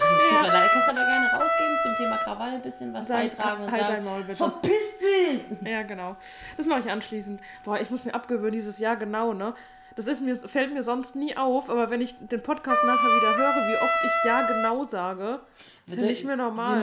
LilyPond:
\new Staff \with { instrumentName = "trumpet" } { \time 4/4 \tempo 4 = 130 d''4 e''4 fis''4 e''4~ | e''4 fis''2.~ | fis''1~ | fis''1~ |
fis''1~ | fis''1~ | fis''2.~ fis''8 d''8~ | d''4 e''2. | }